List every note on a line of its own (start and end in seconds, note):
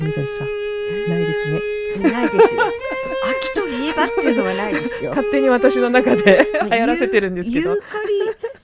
0.00 1.97 G#4
2.00 2.79 A#4
2.79 3.55 C5
3.55 5.12 A#4
5.15 5.55 G#4
5.57 5.92 G4
5.92 6.71 G#4